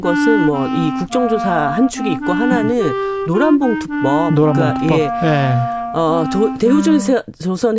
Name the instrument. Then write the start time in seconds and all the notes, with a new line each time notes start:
clarinet
0.02 D4
0.51 C4
1.09 A#3
1.94 C4
2.19 D4
2.76 G4
3.30 F4
3.58 D#4
3.86 D4
4.40 C4
4.95 A#3
6.05 C4
6.60 G3